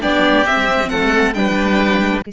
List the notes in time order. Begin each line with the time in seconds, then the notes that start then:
0.00 B3 D4 G4 D5
0.46 C4 E5
0.89 A3 A4 F#5
1.33 G3 D4 B4 G5